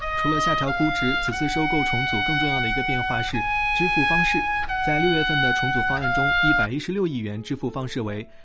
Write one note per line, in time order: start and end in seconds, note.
0.00 0.66 D#5
0.66 1.32 F5
1.32 3.32 F#5
3.33 4.67 G#5
4.68 6.00 F#5
6.00 6.67 F5